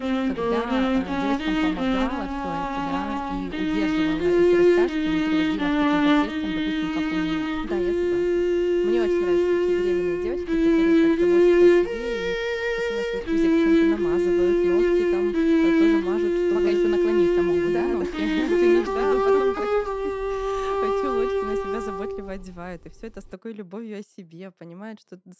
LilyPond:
\new Staff \with { instrumentName = "viola" } { \time 4/4 \tempo 4 = 86 c'8 ais8 c'8 cis'8 dis'8 c'8 cis'4~ | cis'4 dis'4 f'4 dis'4 | d'4 dis'2 f'4~ | f'2. e'4 |
f'4 ais'2 e'4 | f'2 e'4 f'4~ | f'2 dis'8 f'8 g'4 | gis'8 g'2.~ g'8 | }